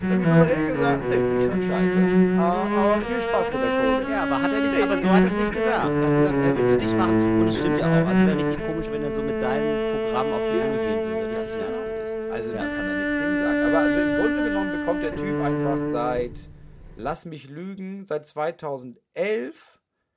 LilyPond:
\new Staff \with { instrumentName = "cello" } { \time 4/4 \tempo 4 = 119 fis8 e8 dis8 cis8 b,4 fis4~ | fis4 gis4 ais4 c'4 | cis'2 fis8 gis8 a8 d8~ | d8 cis8 b,8 a,4. d8 e8 |
fis8 d8 a2.~ | a1~ | a4 d'2.~ | d'2 d2 | }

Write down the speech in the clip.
Dann habe ich souverän gesagt, nee, finde ich schon scheiße. Äh, aber viel Spaß mit der Kohle. Ja, aber hat er nicht, Nee, aber so hat er es nicht gesagt. Er hat gesagt, er würde es nicht machen und es stimmt ja auch. Also wäre richtig komisch, wenn er so mit deinem Programm auf die Ja, Bühne gehen würde. Richtig genau. merkwürdig. Also ja. man kann da nichts gegen sagen. Aber also im Grunde genommen bekommt der Typ einfach seit, lass mich lügen, seit 2011